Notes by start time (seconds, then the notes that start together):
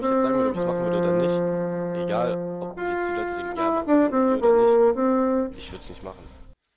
0.00 C4
0.54 F3
2.76 F4
3.56 E4
3.86 D4
4.10 C4
4.40 A#3
4.94 C4